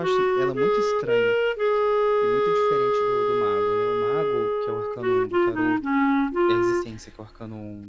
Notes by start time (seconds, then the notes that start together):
0.00 F#4
0.53 G#4
1.04 A#4
1.56 G#4
4.99 F#4
5.30 F4
5.52 D#4
5.81 C#4
6.32 F4